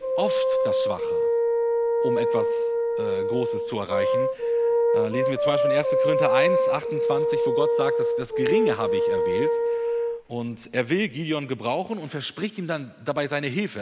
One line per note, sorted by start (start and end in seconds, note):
0.00 0.97 C5
0.97 3.88 A#4
3.88 4.36 C5
4.39 5.10 A#4
5.10 5.34 C5
5.35 5.82 D5
5.82 6.80 C5
6.81 8.27 A#4
8.29 8.77 A4
8.77 10.24 A#4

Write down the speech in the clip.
oft das Schwache, um etwas äh, Großes zu erreichen. Äh, lesen wir zum Beispiel in 1. Korinther 1, 28, wo Gott sagt, dass das Geringe habe ich erwählt. Und er will Gideon gebrauchen und verspricht ihm dann dabei seine Hilfe.